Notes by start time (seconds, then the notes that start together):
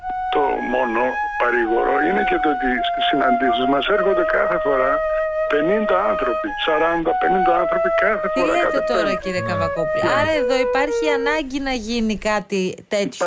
0.00 F#5
0.55 G#5
1.64 F#5
2.74 F5
3.84 D#5
6.45 G#5
7.04 F#5
7.57 E5
8.10 D#5
9.22 C#5
9.75 D#5
10.33 B4
10.86 A#4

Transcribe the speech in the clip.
το μόνο παρήγορο, είναι και το ότι στις συναντήσεις μας έρχονται κάθε φορά 50 άνθρωποι, 40-50 άνθρωποι κάθε Τι φορά. λέτε κάθε τώρα, πέμπτη. κύριε Καβακόπουλε; Άρα εδώ υπάρχει ανάγκη να γίνει κάτι τέτοιο.